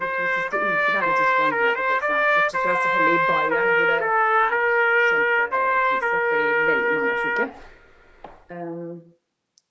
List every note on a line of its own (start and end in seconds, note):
0.00 0.50 C5
0.52 1.01 D5
1.01 1.51 C5
1.51 1.75 A#4
1.75 2.00 C5
2.01 2.51 D5
2.53 3.50 C5
3.50 4.00 A#4
4.00 4.50 A4
4.50 5.50 A#4
5.51 6.01 C5
6.01 7.51 A#4